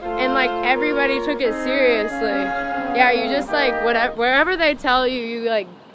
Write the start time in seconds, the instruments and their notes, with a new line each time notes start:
0.00 bassoon A3, clarinet F4, oboe C5, flute F5
0.69 bassoon A#3, oboe A#4, flute C#5
1.40 bassoon C4, clarinet D#4, oboe G#4, flute D#5
2.05 bassoon C#4, clarinet C#4, flute F5
2.79 bassoon C#3
3.11 clarinet C4
3.45 bassoon D#3, clarinet A#3, oboe G4, flute D#5